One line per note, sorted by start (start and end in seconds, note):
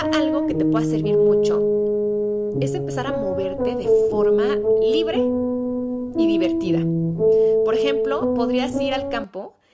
0.00 0.51 D#4
0.51 1.02 D#3
1.02 2.54 G#3
2.54 3.05 C#3
3.07 3.58 C#4
3.58 3.83 B3
3.84 4.10 A3
4.12 4.62 G#3
4.62 5.13 A3
5.13 6.15 B3
6.15 6.64 E4
6.64 7.16 E3
7.18 8.20 A3
8.20 8.72 B3
8.73 9.24 C#4